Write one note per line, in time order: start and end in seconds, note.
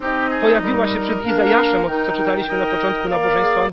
0.00 0.61 C4
0.00 1.23 D#4
0.00 0.30 G4
0.00 1.24 D#5
0.30 0.61 G#4
0.61 1.23 G3
0.61 2.48 A#4
1.23 1.86 A#3
1.23 1.85 D4
1.23 1.86 F5
1.86 2.47 D#3
1.86 2.47 D#4
1.86 3.07 G5
2.47 3.09 D#4
2.47 3.38 A#4
2.47 3.10 D#5
3.07 3.69 A#3
3.07 3.69 D5
3.07 3.69 F5
3.38 3.69 G#4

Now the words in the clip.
pojawiła się przed Izajaszem, co czytaliśmy na początku nabożeństwa, on